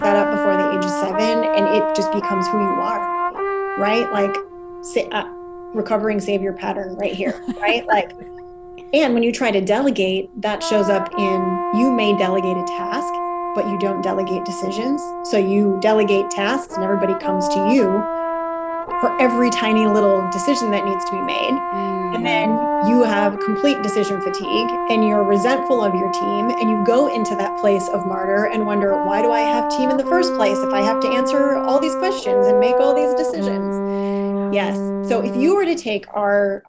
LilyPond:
\new Staff \with { instrumentName = "trombone" } { \time 4/4 \tempo 4 = 54 d'4 dis'4 f'4 g'4 | f'1~ | f'4. e'8 f'2~ | f'2. e'8 d'8 |
e'4 f'2. | d'4 g'4 f'2~ | f'2 d'4 c'4~ | c'4 b4 g2 | }